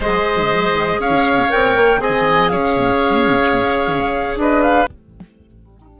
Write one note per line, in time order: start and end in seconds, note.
0.00 0.99 G#3
0.00 1.49 G#4
0.00 1.00 C5
0.00 1.00 D#5
0.99 1.49 C#4
0.99 2.00 C#5
0.99 1.50 F5
1.49 1.76 C4
1.49 1.99 A#4
1.49 2.00 G5
1.76 2.00 A#3
1.99 2.50 C4
1.99 4.86 G#4
1.99 2.51 D#5
1.99 2.48 G#5
2.48 4.36 C#4
2.48 4.38 C#5
2.48 4.36 F5
4.36 4.86 D4
4.36 4.87 B4
4.36 4.61 D#5
4.61 4.86 F5